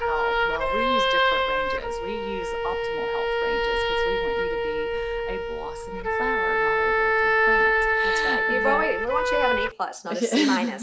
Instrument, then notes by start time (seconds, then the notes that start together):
oboe
0.00 A#4
0.59 C5
1.82 A#4
6.04 A4
9.09 B4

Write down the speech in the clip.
health. Well, we use different ranges. We use optimal health ranges because we want you to be a blossoming flower, not a wilted plant. That's right. You've but, always, we want you to have an A plus, not a C minus.